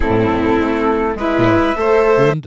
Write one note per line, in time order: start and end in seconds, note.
0.00 0.59 A2
0.00 1.15 C4
0.00 1.17 E4
0.00 1.18 A4
0.59 1.15 A3
1.15 1.74 G#3
1.15 1.75 E4
1.15 1.77 B4
1.15 2.34 E5
1.75 2.34 A3
1.75 2.34 A4
1.75 2.34 C5